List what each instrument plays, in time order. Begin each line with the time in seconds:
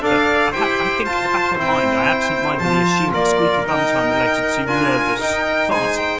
0.00 double bass D4, trombone A4, trumpet D5, violin F5
0.52 double bass E4, trombone G4, trumpet C5, violin G5
1.04 double bass F4, trombone F4, violin A5
1.56 double bass C4, trombone E4, violin G5
2.58 double bass F3, trombone F4, violin A5
3.11 double bass A#3, trumpet A#4, violin D5
3.64 double bass D#4, trombone D#4, violin G5
4.66 double bass D4, trombone F4, violin G#5
5.19 trombone D#4, double bass D#4, violin G5
5.69 double bass G#3, trumpet C5, violin G#5
5.96 violin G5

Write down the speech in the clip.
But I have, I think at the back of my mind, I absent-mindedly assumed that squeaky bum time related to nervous farting.